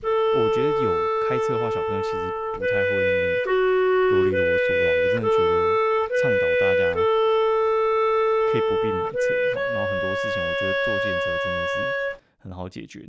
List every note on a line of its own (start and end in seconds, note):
0.02 2.60 A4
2.60 3.46 B4
3.46 4.32 F#4
4.32 5.19 B4
5.22 6.09 A4
6.09 6.94 B4
6.94 9.12 A4
9.13 9.55 B4
9.55 12.16 C#5